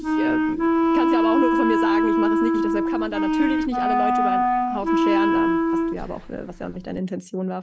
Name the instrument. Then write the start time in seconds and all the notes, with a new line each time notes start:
clarinet
0.00 D#4
0.56 E4
3.10 D#4
3.68 B3
4.82 E4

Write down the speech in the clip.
Ich ähm, kann es ja aber auch nur von mir sagen, ich mache es nicht. Deshalb kann man da natürlich nicht alle Leute über einen Haufen scheren, ähm, was du ja aber auch, äh, was ja auch nicht deine Intention war.